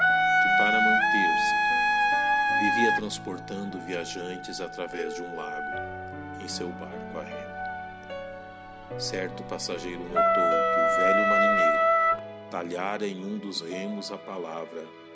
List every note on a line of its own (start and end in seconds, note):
0.00 1.00 F#5
1.00 3.00 G#5
3.00 10.12 F#5
10.15 12.18 E5